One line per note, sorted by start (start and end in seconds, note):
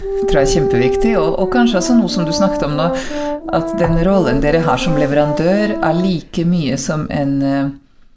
0.00 1.36 G4
1.36 1.70 F#4
1.70 2.04 E4
2.06 2.69 D4
2.69 3.03 C4
3.08 3.39 D4
3.39 4.08 E4
4.08 4.43 A3
4.44 4.77 B3
4.77 5.10 C4
5.10 5.45 D4
5.47 6.15 E4